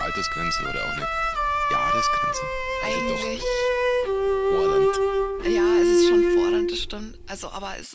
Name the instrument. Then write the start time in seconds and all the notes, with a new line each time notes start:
viola
0.00 E5
0.64 F5
1.01 E5
1.35 D5
2.33 C5
3.40 B4
4.05 G4
5.43 F4